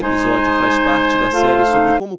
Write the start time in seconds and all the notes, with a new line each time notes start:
0.00 G#3 D#4 C5 G#5
1.31 A3 F4 F5
1.67 D#4